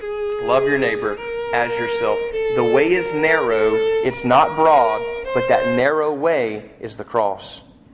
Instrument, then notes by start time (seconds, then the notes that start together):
violin
0.00 G#4
1.17 A#4
2.31 A4
2.92 A#4
3.49 A4
4.09 A#4
5.24 C5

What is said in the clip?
Love your neighbor as yourself. The way is narrow, it's not broad, but that narrow way is the cross.